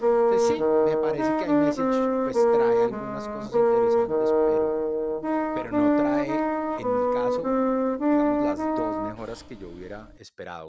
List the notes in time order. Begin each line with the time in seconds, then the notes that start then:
0.00 A#3
0.57 D#3
1.17 D#4
1.46 D4
1.75 C4
2.33 A#3
2.90 G#3
3.51 A#3
4.07 D#3
5.21 D#4
5.70 D4
6.26 D#4
6.81 B3
7.42 C4
7.99 D4
8.56 D#4